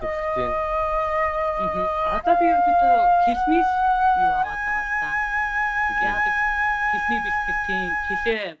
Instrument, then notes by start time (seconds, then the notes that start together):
flute
0.00 D#5
2.23 F5
3.33 F#5
4.43 G#5